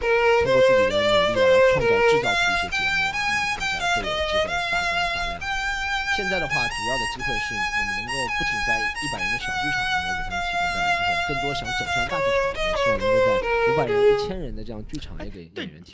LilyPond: \new Staff \with { instrumentName = "violin" } { \time 4/4 \tempo 4 = 134 ais'4 c''4 d''4 c''4 | ais'4 f''4 g''4 gis''4 | g''8 f''8 dis''4 f''2 | g''2~ g''8 gis''8 ais''4 |
gis''2 ais''8 gis''4. | ais''8 gis''8 fis''2 f''4~ | f''2 fis''8 f''8 cis''4 | dis''8 cis''8 c''4 ais'4 gis'4 | }